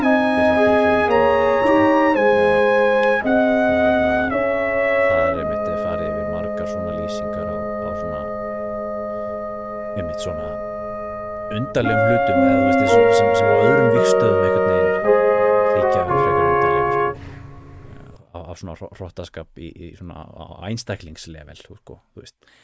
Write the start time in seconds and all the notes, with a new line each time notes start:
0.00 C4 D#4 D#5 G#5
0.56 G#4
1.06 A#3 C#5 A#5
1.64 D#4 G4
2.13 G#3 G#4 C5 G#5
3.21 C4 D#5 F#5
4.30 C#4 C#5 E5
5.34 G#3 C5 D#5
11.81 C#4 C#5 F5
12.33 C4
12.86 A#3 A#4
13.42 G#3
13.94 F#3 D#5
15.02 G#3 G#4 C5
15.81 F#4
16.07 C#3 F4 G#4 C#5